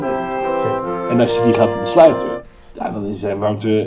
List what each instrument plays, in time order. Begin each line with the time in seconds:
0.00 bassoon C3, trombone E4, flute G4, clarinet C5
0.41 bassoon E3, trombone C4
0.82 bassoon F3, flute F4, clarinet A4
1.21 trombone A#3, bassoon A#3, clarinet D5
2.01 trombone C4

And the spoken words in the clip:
Nederland wordt. Zeker. En als je die gaat ontsluiten, ja, dan zijn warmte,